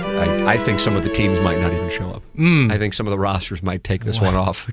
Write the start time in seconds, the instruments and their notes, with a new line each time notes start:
0.00 cello G3, viola G4, violin B4 D5
0.28 viola F4
0.52 cello G#3, viola E4, violin E5
1.04 cello A3, violin A4 C#5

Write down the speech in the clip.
I I think some of the teams might not even show up. Mm. I think some of the rosters might take this well, one off.